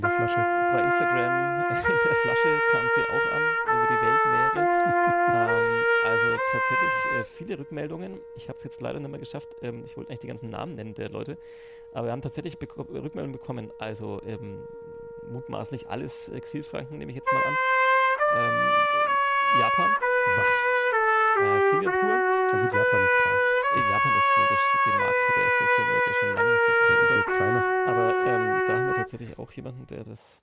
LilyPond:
\new Staff \with { instrumentName = "trumpet" } { \time 4/4 \tempo 4 = 66 f'2 ais'2 | a'4 f'4 ais'4 c''4 | ais'1~ | ais'1~ |
ais'2. c''4 | d''4 cis''4 b'4 a'8 g'8 | fis'4 b'4 cis''4. b'8~ | b'4 ais'4 fis'2 | }